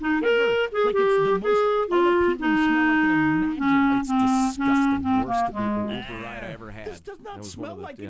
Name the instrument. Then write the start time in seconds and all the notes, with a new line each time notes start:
clarinet
0.00 D#4
0.21 A#4
0.71 G#4
0.92 G4
1.41 G#4
1.88 F4
2.39 D#4
3.56 C#4
4.04 C4
4.56 C#4
5.00 C4
5.26 A#3
5.51 G#3